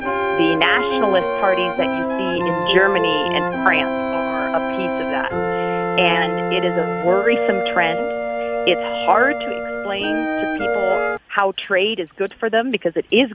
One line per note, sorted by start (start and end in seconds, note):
0.00 0.89 C#4
0.00 1.76 F4
0.00 0.58 G4
0.00 0.59 G5
0.58 1.16 G#4
0.58 0.89 F5
0.89 1.17 C4
0.89 2.07 G5
1.16 1.76 A#3
1.16 1.75 C#5
1.76 2.35 C4
1.76 2.35 E4
1.76 7.06 C5
2.08 2.37 G#5
2.36 2.66 F3
2.36 3.54 F4
2.36 3.50 A5
2.67 2.95 G3
2.95 3.24 A3
3.24 3.53 F3
3.50 5.29 C4
3.50 5.30 E4
3.50 5.27 G5
5.29 7.04 F3
5.29 7.07 A4
5.29 9.99 F5
7.04 9.98 A#3
7.04 10.88 A#4
7.04 9.98 D5
9.98 10.59 D#4
9.98 10.56 D#5
9.98 10.59 G5
10.57 11.17 A#3
10.57 11.16 D5
10.57 11.17 F5
10.88 11.17 G#4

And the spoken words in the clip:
The nationalist parties that you see in Germany and France are a piece of that. And it is a worrisome trend. It's hard to explain to people how trade is good for them because it is